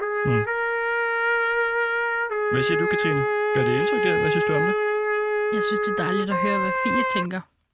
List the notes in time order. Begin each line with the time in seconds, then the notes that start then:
0.00 G#4
0.46 A#4
2.30 G#4
6.30 C5